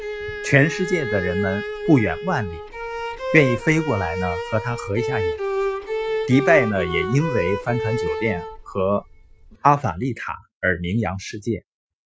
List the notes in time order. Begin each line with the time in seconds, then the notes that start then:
0.00 G#4
2.72 A#4
3.18 C5
3.59 A#4
4.95 A4
5.38 G4
5.87 A4
6.30 G4
6.75 F#4
7.18 B4
7.66 A4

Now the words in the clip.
全世界的人们不远万里，愿意飞过来呢和他合一下影。迪拜呢也因为帆船酒店和阿法利塔而名扬世界。